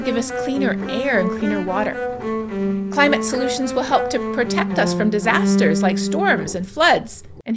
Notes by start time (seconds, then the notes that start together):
0.00 C4
0.27 B3
0.54 G3
0.85 C4
1.13 A3
1.41 D4
1.67 C4
1.92 B3
2.22 A3
2.49 G3
3.06 A3
3.35 B3
3.61 C4
3.90 B3
4.15 A3
4.44 G3
4.71 F3
5.28 G3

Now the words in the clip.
give us cleaner air and cleaner water. Climate solutions will help to protect us from disasters like storms and floods and